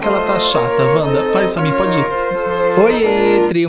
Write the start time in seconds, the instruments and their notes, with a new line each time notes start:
0.00 bassoon A3, trombone F4, viola C5, violin D#5
0.50 bassoon A#3, viola A#4, violin C#5
1.00 bassoon C4, trombone D#4, viola A4, violin D#5
1.55 bassoon C#4, trombone F4, viola A#4, violin C#5
1.83 bassoon D#4
2.09 bassoon F4, violin C5
2.34 viola A4
2.45 bassoon F3
2.88 trombone D#4
2.98 bassoon A#2, trombone D4, violin A#4
3.16 viola F4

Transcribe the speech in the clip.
que ela tá chata, Wanda? Vai, Samir, pode ir. Oiê, trio